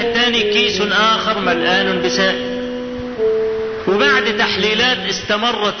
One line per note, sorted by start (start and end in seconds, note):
0.00 0.35 A#3
0.37 0.71 G#3
0.71 1.41 F#3
1.42 3.16 B3
3.16 3.86 A3
3.86 4.54 G#3
4.54 5.24 F#3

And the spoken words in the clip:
الثاني كيس آخر ملآن بسائل. وبعد تحليلات استمرت